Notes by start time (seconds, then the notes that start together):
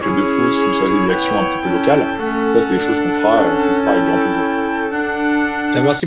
0.00 C#4 E4 G#4 C#5
1.08 B3 C#5 G5
1.62 C#4 A4
2.18 A3 C#4 F#5
2.75 D4
3.30 C#4
3.82 E4 G5
4.90 D4 F#5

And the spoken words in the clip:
clubs de foot, sponsoriser des actions un petit peu locales? Ça, c'est des choses qu'on fera, qu'on fera avec grand plaisir. Merci